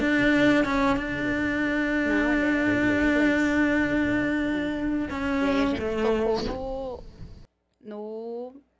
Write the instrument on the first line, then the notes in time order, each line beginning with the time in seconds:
cello
0.00 D4
0.64 C#4
0.96 D4
5.09 C#4
5.78 A3